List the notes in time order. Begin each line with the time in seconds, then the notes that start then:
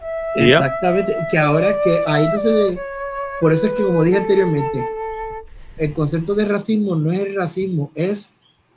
0.00 E5
1.37 D5
2.05 E5
2.36 D5
2.74 C#5
3.41 B4
4.10 A4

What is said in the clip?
Exactamente. Que ahora que ahí entonces, de, por eso es que como dije anteriormente, el concepto de racismo no es el racismo, es